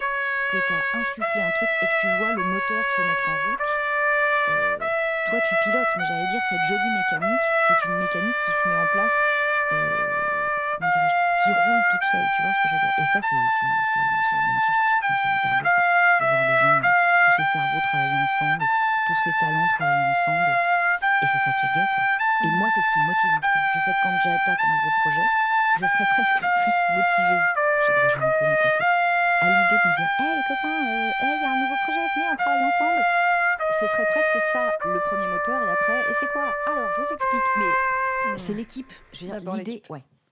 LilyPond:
\new Staff \with { instrumentName = "trumpet" } { \time 4/4 \tempo 4 = 50 cis''4 e''4 cis''4 d''4 | e''4 fis''4 e''8 d''4.~ | d''4 f''4 g''4 a''4~ | a''8 g''8 f''8 e''8 f''8 g''4 a''8~ |
a''8 f''4 g''4 a''4 g''8~ | g''8 a''4 g''8 f''4 d''8 dis''8 | f''4 g''2 f''4 | dis''4 d''2 c''4 | }